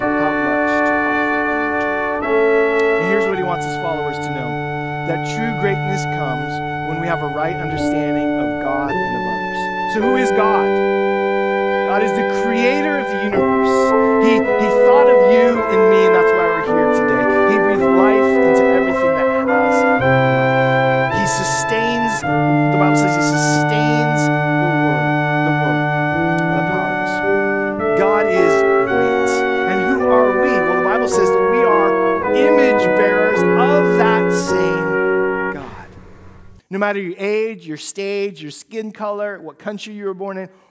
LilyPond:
<<
  \new Staff \with { instrumentName = "trumpet" } { \time 4/4 \tempo 4 = 54 d''2 e''4 fis''4~ | fis''1 | a''4 g''2. | e''2 c''4 d''4 |
e''4. f''8 g''4 a''4 | f''4 fis''2.~ | fis''4 e''4 fis''4 d''4 | cis''4 b'2 ais'4 | }
  \new Staff \with { instrumentName = "horn" } { \time 4/4 a'1~ | a'1~ | a'4 b'2. | g'8 a'8 b'4 a'4. g'8~ |
g'4 c''8 b'8 c''4 a'4~ | a'1~ | a'4. g'8 fis'2~ | fis'8 e'8 dis'4 gis'4 fis'4 | }
  \new Staff \with { instrumentName = "trombone" } { \time 4/4 fis'2 cis'4 d'4~ | d'1~ | d'1 | c'4 b4 e'4 d'4 |
c'8 b8 c'8 d'8 e'2 | d'1~ | d'4. cis'4. b4 | ais4 b4 cis'2 | }
  \new Staff \with { instrumentName = "tuba" } { \time 4/4 d'2 a4 d4~ | d2. d'4 | fis4 g2. | c'4 gis4 a4 b4 |
c'2 c4 cis4 | d2.~ d8 e8 | fis8 g8 a4 ais4 b4 | fis4 gis8 fis8 f4 fis4 | }
>>